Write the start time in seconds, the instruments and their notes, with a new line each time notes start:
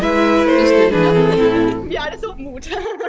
0.00 cello G#3, viola E4, violin B4 E5
0.45 cello A3, violin C5
0.68 violin A4
0.90 cello E3, viola D4, violin G#4 B4
1.13 viola C4, violin A4
1.38 cello A2, violin E4